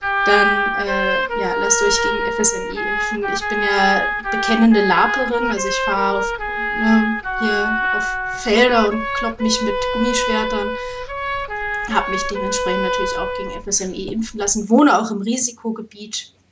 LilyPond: \new Staff \with { instrumentName = "oboe" } { \time 4/4 \tempo 4 = 141 g'2 c''4 ais'4~ | ais'2~ ais'8 gis'4 g'8 | gis'2 g'4 gis'4~ | gis'8 ais'8 c''4 ais'4 gis'4~ |
gis'4 fis'2. | b'4 cis''4 b'2~ | b'2 cis''4 gis'4 | cis''4 b'2. | }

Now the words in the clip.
dann äh, ja, lasst euch gegen FSME impfen. Ich bin ja bekennende Laperin, also ich fahre auf ne, hier auf Felder und klopp mich mit Gummischwertern. Habe mich dementsprechend natürlich auch gegen FSME impfen lassen, wohne auch im Risikogebiet